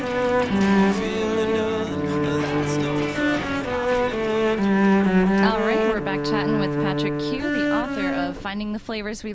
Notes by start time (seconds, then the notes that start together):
0.00 B3
0.49 G3
0.94 A3
1.86 D3
3.14 D4
3.42 C#4
3.64 B3
4.11 A3
4.58 G3
5.05 F#3
5.27 G3
5.50 A3
5.99 D3
7.40 D4
7.84 C#4